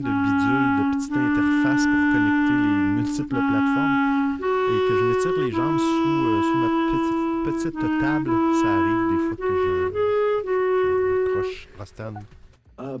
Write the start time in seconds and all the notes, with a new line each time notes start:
0.00 C#4
1.08 D4
3.28 C#4
4.38 F#4
5.50 E4
7.71 D#4
8.24 E4
9.37 F#4
9.91 G#4
10.43 F#4